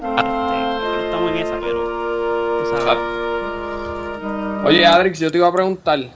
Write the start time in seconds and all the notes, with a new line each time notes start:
0.00 A3 C4 C5 F5
0.81 F4 D#5
1.61 A#3 A#4 D5
3.40 G#3
4.17 G3 D#4 D#5
4.59 D4